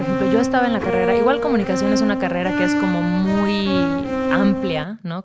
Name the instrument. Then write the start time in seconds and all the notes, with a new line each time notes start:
double bass
0.00 C4
0.83 A#3
1.62 C4
2.43 D4
3.24 D#4
3.65 C#4
4.04 C4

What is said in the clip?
ejemplo, yo estaba en la carrera, igual comunicación es una carrera que es como muy amplia, ¿no?